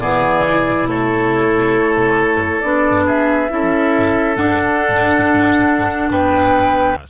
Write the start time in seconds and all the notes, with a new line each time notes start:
0.00 E3 B3 G#4 D5
0.48 E4
0.87 A3 A4 C#5
2.61 B3 D4 D5
3.06 G#4 E5
3.49 C#4 E4 A4
4.36 D4 F#5
6.10 B3 B4 G5